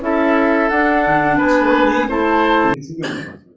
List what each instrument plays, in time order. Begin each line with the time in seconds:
0.00 bassoon C#4, clarinet E4, oboe A4, flute E5
0.69 bassoon D4, clarinet D4, flute F#5
1.37 bassoon B3, oboe B4, flute G#5
2.08 bassoon A3, clarinet E4, oboe C5, flute A5